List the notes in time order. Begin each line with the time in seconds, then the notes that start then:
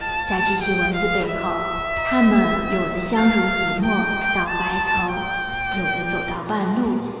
0.00 A5
0.61 G5
0.93 F5
1.27 E5
3.15 F5
3.82 G5
4.46 A5
5.08 G5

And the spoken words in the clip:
在这些文字背后，他们有的相濡以沫到白头，有的走到半路